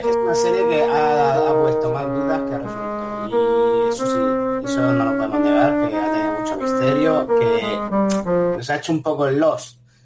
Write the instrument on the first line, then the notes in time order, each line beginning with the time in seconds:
bassoon
0.02 A#3
1.32 D#3
1.97 C#3
2.63 G#3
3.30 A#3
3.97 C4
4.62 C#4
5.31 D4
5.91 D#4
6.59 C4
7.27 A#3
7.60 G#3
7.89 G3
8.24 F3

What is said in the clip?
es que es una serie que ha, ha puesto más dudas que ha resuelto. Y eso sí, eso no lo podemos negar, que ha tenido mucho misterio, que nos ha hecho un poco el loss.